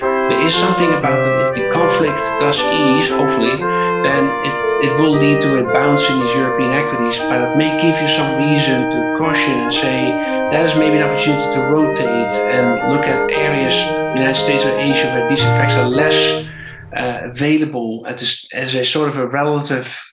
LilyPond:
<<
  \new Staff \with { instrumentName = "trumpet" } { \time 4/4 \tempo 4 = 117 c''4. d''8 e''4 d''4 | c''4 d''4 a'8. d''16 c''4 | d''2 dis''4 f''4 | d''2 g''2~ |
g''2 gis''4 g''4~ | g''4 f''2 dis''8 f''8~ | f''2 g''2 | f''8 g''16 gis''16 g''4 f''4 dis''4 | }
  \new Staff \with { instrumentName = "horn" } { \time 4/4 g'4 a'8 b'8 c''4 b'4 | a'4 g'2 a'4 | ais'2. c''4 | ais'1~ |
ais'1 | c''2 ais'2 | c''4 ais'4. gis'8 ais'8 g'8 | c''4 ais'4. gis'8 g'4 | }
  \new Staff \with { instrumentName = "trombone" } { \time 4/4 e'4 f'4 g'4. f'8 | e'4 d'4 e'4 f'4~ | f'2 g'4 f'4~ | f'2 dis'2~ |
dis'2 f'4 dis'4~ | dis'2 d'4 dis'4~ | dis'4 d'4 dis'2~ | dis'2 d'4 ais4 | }
  \new Staff \with { instrumentName = "tuba" } { \time 4/4 c'4 f4 c4 g4 | a4 b4 c'4 f4 | ais4 a4 g4 a4 | ais2 dis'2 |
dis4 dis'4 d'4 dis'8 d'8 | c'8 ais8 gis2 g4 | gis4 ais8 gis8 g8 f8 dis4 | gis4 ais4 ais,4 dis4 | }
>>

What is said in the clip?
there is something about it. If the conflict does ease, hopefully, then it, it will lead to a bounce in these European equities. But it may give you some reason to caution and say that is maybe an opportunity to rotate and look at areas, United States or Asia, where these effects are less uh, available as, as a sort of a relative